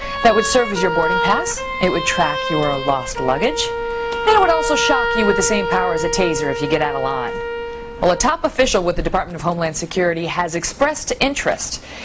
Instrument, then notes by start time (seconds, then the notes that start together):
oboe
0.00 C#5
0.74 A#4
1.56 C5
3.14 A#4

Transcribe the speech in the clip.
that would serve as your boarding pass. It would track your lost luggage. And it would also shock you with the same power as a taser if you get out of line. Well, a top official with the Department of Homeland Security has expressed interest